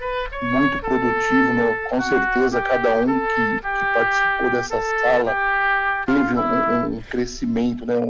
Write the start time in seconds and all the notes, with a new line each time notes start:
0.00 B4
0.31 C#5
0.82 A4
1.97 F#4
2.51 G4
3.06 A4
3.62 G4
4.69 A4
5.25 G4
6.06 F4
6.35 E4